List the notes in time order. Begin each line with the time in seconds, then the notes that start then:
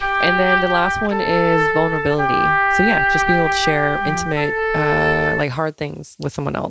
0.00 G4
1.10 A4
2.17 G4
4.35 A4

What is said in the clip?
And then the last one is vulnerability. So yeah, just being able to share Yeah. intimate, uh, like hard things with someone else.